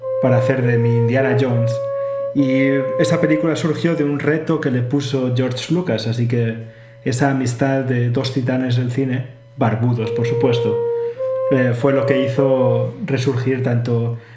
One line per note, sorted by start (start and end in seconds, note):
0.00 0.59 C5
0.59 1.16 A#4
1.16 1.45 G#4
1.47 2.35 C#5
2.36 3.53 C5
3.53 10.00 C#5
10.01 11.16 A#4
11.16 11.75 C5
11.78 12.35 C#5
12.35 12.94 C5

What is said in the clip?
para hacer de mi Indiana Jones. Y esa película surgió de un reto que le puso George Lucas, así que esa amistad de dos titanes del cine, barbudos por supuesto, eh, fue lo que hizo resurgir tanto,